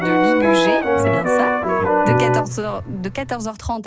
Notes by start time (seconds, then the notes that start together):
0.00 D#4 F#4 B4 F#5
0.41 E4 G#5
0.64 D#4
0.81 A#3 C#4 C#5 F#5
1.03 E5
1.22 B3 F#4 B4 D5
1.62 F#3 E4 A#4 C#5
1.84 D4 B4
2.06 B2 F#4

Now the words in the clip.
de Ligugé, c'est Mhm. bien ça Oui. De 14h, de 14h30